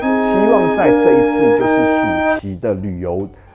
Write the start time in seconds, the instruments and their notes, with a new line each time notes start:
0.00 tuba C4, trombone D#4, horn G#4, trumpet G#5
0.80 trombone A#3, tuba D4, horn A#4
1.59 tuba D#4, trombone D#4, trumpet G5
2.00 horn D#5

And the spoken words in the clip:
希望在这一次就是暑期的旅游